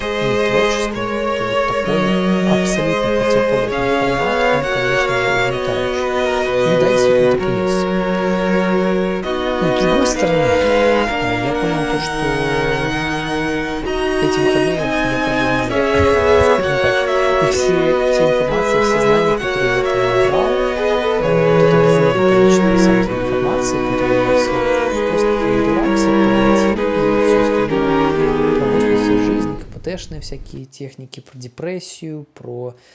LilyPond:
<<
  \new Staff \with { instrumentName = "violin" } { \time 4/4 \tempo 4 = 65 dis''4 cis''4 dis''2 | f''4 fis''8 f''8 dis''2 | cis''2 dis''4 f''4~ | f''8 fis''2~ fis''8 ais''4 |
gis''4 e''4 fis''8 e''8 dis''4 | e''4 fis''8 e''8 dis''4 cis''4~ | cis''4 b'2. | cis''4 b'4 ais'8 gis'4. | }
  \new Staff \with { instrumentName = "violin" } { \time 4/4 c''4 cis''2 c''4 | cis''2~ cis''8 b'16 ais'16 b'4 | ais'2 fis'4 b'4 | ais'2. dis''4~ |
dis''4 cis''2 b'4~ | b'4 cis''4. b'4. | ais'4 fis'2 gis'4 | ais'4 gis'4 g'4 dis'4 | }
  \new Staff \with { instrumentName = "viola" } { \time 4/4 gis'4 ais'2 gis'4~ | gis'4 fis'2.~ | fis'2 dis'2 | d'4 dis'2 fis'4 |
dis'4 gis'4 fis'2 | gis'4 fis'4. gis'16 a'16 gis'4 | fis'8 e'8 dis'2~ dis'8 e'8~ | e'4 dis'4 cis'8 b4. | }
  \new Staff \with { instrumentName = "cello" } { \time 4/4 gis2 fis4 gis4 | cis'8 b8 ais4 b4 b,4 | fis2 b4 ais8 gis8 | ais4 dis2 dis'4 |
c'4 cis'8 b8 ais4 b4 | gis4 ais4 b4 e4 | fis4 b,4 b8 ais8 gis4 | g4 gis4 dis4 gis,4 | }
>>